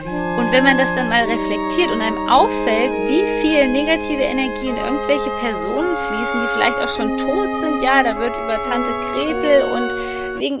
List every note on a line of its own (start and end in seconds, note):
0.00 1.17 F3
0.00 1.18 D4
0.00 1.15 C5
0.00 1.17 G#5
1.17 2.32 G3
1.17 4.64 D#4
1.17 2.33 C#5
1.17 2.32 A#5
2.33 5.79 G#3
2.33 2.90 C5
2.33 4.65 G#5
2.90 3.48 A#4
3.50 5.80 C5
4.64 9.26 G#4
4.64 5.80 D#5
5.79 6.94 C#4
5.79 6.96 C#5
5.79 6.94 F5
6.94 8.12 C4
6.94 8.09 D#5
6.94 8.12 D#5
8.09 8.64 C#4
8.09 10.40 C#5
8.09 9.24 E5
8.64 9.22 B3
9.24 10.40 A#3
9.24 10.40 F#4
9.24 10.40 F#5